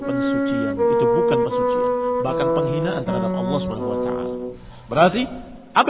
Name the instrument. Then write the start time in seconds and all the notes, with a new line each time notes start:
bassoon
0.00 C#4
0.76 A#3
1.48 B3
2.26 E3
3.06 F#3
3.75 B2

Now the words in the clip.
pensucian. Itu bukan pensucian. Bahkan penghinaan terhadap Allah taala. Berarti apa